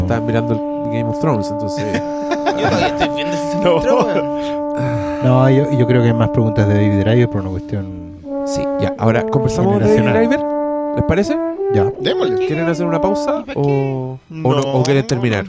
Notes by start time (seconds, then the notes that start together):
0.00 D4
8.23 C#4
8.96 A3
9.74 D4
11.21 E4
11.56 G4
11.97 F#4
12.53 E4
12.71 D4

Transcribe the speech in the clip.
estaban mirando el Game of Thrones, entonces... Yo todavía estoy viendo si se No. weón. No, yo, yo creo que hay más preguntas de David Driver por una cuestión... sí, ya. Ahora, ¿conversamos de David Generacional. Driver? ¿Les parece? Ya. Démosle. ¿Qué? ¿Quieren hacer una pausa ¿Y pa' o, o, No, no- o quieren terminar?